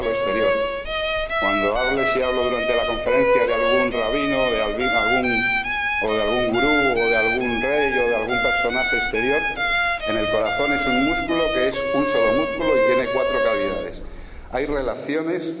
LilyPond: \new Staff \with { instrumentName = "violin" } { \time 4/4 \tempo 4 = 138 cis''2 dis''4 e''4 | fis''8 e''8 dis''2 b'4 | cis''4 dis''2 f''4 | g''4 gis''4 dis''4 f''4 |
g''4 gis''2 f''4 | fis''4 gis''4 f''4 dis''4 | f''2 dis''4 cis''4~ | cis''4 c''4 cis''2 | }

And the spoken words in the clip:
lo exterior. Cuando hables y hablo durante la conferencia de algún rabino, de algún, o de algún gurú, o de algún rey, o de algún personaje exterior, en el corazón es un músculo que es un solo músculo y tiene cuatro cavidades. Hay relaciones,